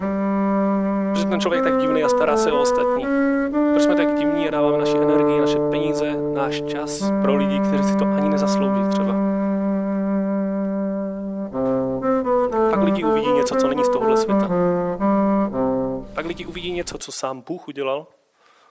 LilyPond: \new Staff \with { instrumentName = "bassoon" } { \time 4/4 \tempo 4 = 120 g2. c'4 | b8 a8 b4 cis'4 d'4~ | d'4 d2.~ | d2 g2~ |
g1~ | g2. c4 | c'8 b8 a8 g8 a8 b8 c'8 b8 | a8 g8 f4 g4 c4 | }